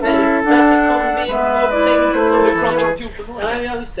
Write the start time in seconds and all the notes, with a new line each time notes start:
0.00 C#4 E4 A4 E5
0.43 D4 F#5
1.27 G#3 B3 B4 E5
1.70 E4 D5
2.12 A3 C5
2.32 A4
2.53 E3 B4
2.76 G#4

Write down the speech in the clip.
Men varför kom vi in på fängelse För och... du pratar om 14-åringar. Ja, ja, just det.